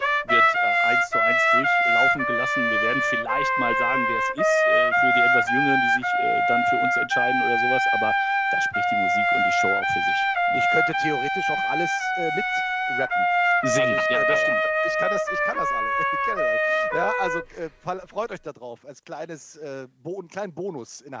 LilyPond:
\new Staff \with { instrumentName = "trumpet" } { \time 4/4 \tempo 4 = 110 d''8 e''8 f''4 e''4 f''4 | d''2 c''2 | dis''4 f''4 g''4 f''4~ | f''4 g''2. |
f''2 g''4 f''4 | g''2 fis''2 | f''4 dis''2. | d''8 cis''4. dis''4 b'4 | }